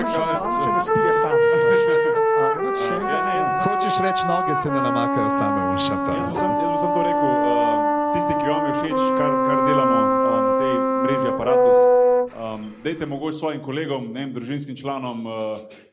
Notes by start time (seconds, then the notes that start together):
0.00 E4
0.43 F4
0.86 A4
1.29 A#4
2.13 A4
2.58 G4
3.01 F#4
4.65 C#4
6.36 D4
8.88 C4
11.43 B3